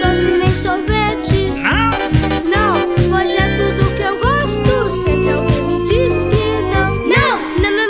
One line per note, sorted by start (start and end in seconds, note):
0.00 0.46 F4
0.46 1.44 D#4
1.44 1.94 C#4
1.96 2.44 D#4
2.44 3.42 F4
3.44 4.42 A#4
4.43 4.88 G#4
4.88 5.37 F#4
5.39 6.37 F4
6.38 6.87 D#4
6.87 7.36 A#3
7.36 7.85 D#4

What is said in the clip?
doce nem sorvete. Não? Não, pois é tudo que eu gosto. Sempre alguém me diz que não. Não! Não, não,